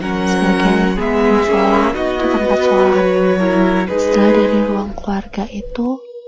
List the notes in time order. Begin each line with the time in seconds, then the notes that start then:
0.00 F#3 C#4 A#4 F#5
0.96 G#3 B3 G#4 E5
1.47 A#3 C#4
1.93 B3 D#4 F#4 D#5
2.18 E4
2.41 F#4 B4
2.92 F#3 C#5
3.38 E4 A#4
3.86 G#3 D#4 G#4 B4